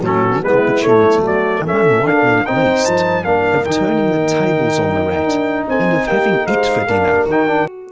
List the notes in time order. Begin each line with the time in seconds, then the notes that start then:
0.00 F#3 C#4 F#4 A4
0.43 G#3 B3 E4 B4
0.81 A3 C#5
1.21 F#3 F#4 D5
1.64 A3 C#4 A4 E5
2.03 D4 F5
2.45 C4 D#4 C5 G5
2.85 F3 A5
3.24 A#3 D4 A#4 F5
3.65 D#3 D#4 G5
4.88 D#4
5.26 D4
5.68 C4 C5 G#5
6.06 A#3 G4 G5
6.45 G#3 C5 F5
6.86 A#3 D4 A#4
7.26 D#3 D#4 G5
7.47 D4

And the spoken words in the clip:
the unique opportunity, among white men at least, of turning the tables on the rat, and of having it for dinner.